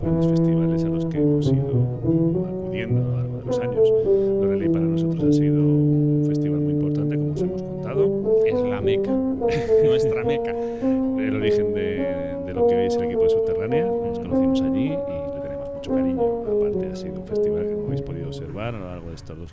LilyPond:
\new Staff \with { instrumentName = "tuba" } { \time 4/4 \tempo 4 = 104 e2 d8 cis8 b,8 e8 | fis4 b,4 b8 a8 g4 | e4 d2.~ | d8. fis4 g8 a8 b8 g8 c'16~ |
c'16 ais8 a4 ais4 c'4 gis16~ | gis8. cis'4 ais4 a4 ais16~ | ais8. c'4 cis'4.~ cis'16 c'8 | ais8 gis8 fis4 gis4 cis4 | }